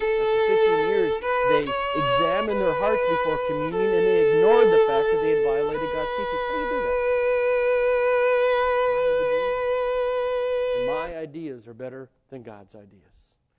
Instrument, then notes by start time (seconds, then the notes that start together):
violin
0.00 A4
1.21 B4
1.66 C#5
2.49 B4
3.71 A4
5.73 B4